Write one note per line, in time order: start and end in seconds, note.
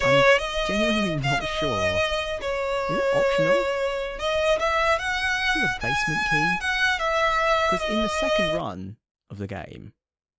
0.00 0.38 C#5
0.38 1.18 D#5
1.23 1.40 F5
1.40 2.40 D#5
2.40 4.19 C#5
4.19 4.59 D#5
4.59 4.99 E5
4.99 5.79 F#5
5.80 6.60 G#5
6.60 6.99 F#5
6.99 7.79 E5
7.79 8.59 D#5